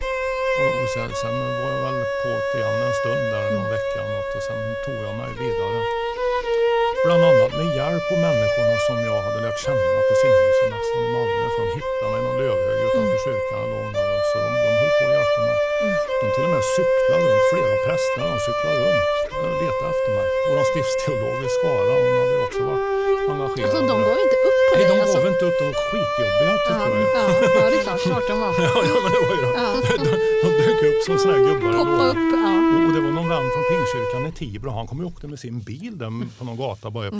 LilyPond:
\new Staff \with { instrumentName = "violin" } { \time 4/4 \tempo 4 = 56 c''4 cis''2.~ | cis''4 ais'8. b'16 ais'8 c''8 d''4~ | d''4 c''4 ais'4 c''4~ | c''4 d''2 c''4~ |
c''4 d''4 c''2 | b'4 g'4 c''2 | d''4 c''4 b'2 | a'4 g'8 f'8 e'4 b'4 | }